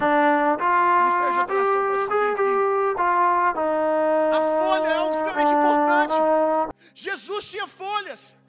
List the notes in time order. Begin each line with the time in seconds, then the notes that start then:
0.00 D4
0.59 F4
1.49 G4
2.10 G#4
2.36 G4
2.97 F4
3.55 D#4
5.34 D4
6.08 D#4